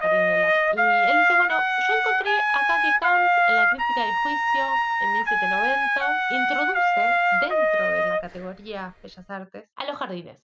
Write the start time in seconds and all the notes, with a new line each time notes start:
0.00 D#5
0.76 F5
1.49 F#5
2.25 G#5
3.02 F5
3.78 A#5
5.25 G#5
6.00 F#5
6.74 F5
7.49 D#5